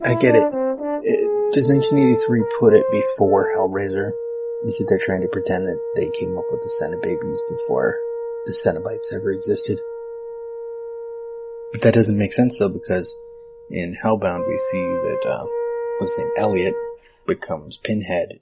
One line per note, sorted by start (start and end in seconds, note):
0.00 0.26 E4
0.26 0.50 D4
0.50 0.77 C4
0.78 1.05 D4
1.07 1.59 G#4
1.59 2.38 A4
2.38 2.65 A#4
2.66 3.18 C5
3.18 3.71 A4
3.72 14.34 A#4
14.34 15.40 C5
15.41 17.00 A#4